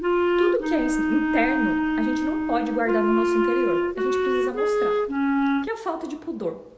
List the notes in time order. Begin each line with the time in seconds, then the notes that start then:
0.00 F4
0.58 D#4
2.84 F4
3.93 F#4
4.53 G#4
5.08 C#4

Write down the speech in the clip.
tudo que é interno, a gente não pode guardar no nosso interior. A gente precisa mostrar. Que é falta de pudor.